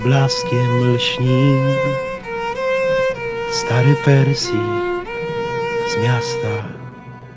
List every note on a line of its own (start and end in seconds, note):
0.00 1.25 B4
1.25 2.20 C5
2.23 2.55 A#4
2.55 3.13 C5
3.13 4.40 A#4
4.43 5.05 F4
5.05 6.60 A#4